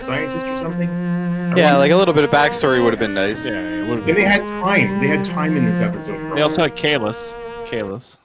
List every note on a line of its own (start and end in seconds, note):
0.00 0.66 C4
0.66 1.98 F3
2.01 2.61 A#3
2.61 2.94 C4
2.98 3.31 D4
3.33 3.97 D#4
3.97 4.30 A#3
4.32 4.64 G#3
4.64 5.27 G3
5.27 5.93 F3
5.95 6.61 D#3
6.62 7.91 A#3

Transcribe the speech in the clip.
scientist or something. I yeah, like a little bit of backstory would have been nice. yeah, yeah it would have and they had time. They had time in this episode. For They all also had Kahless. Kahless.